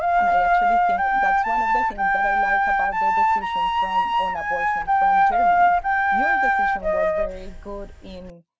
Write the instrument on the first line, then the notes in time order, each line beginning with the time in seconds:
flute
0.00 F5
0.97 G5
1.43 A5
1.97 G5
2.91 A5
3.40 A#5
4.35 G#5
4.86 G5
5.31 F5
5.83 G5
6.81 D#5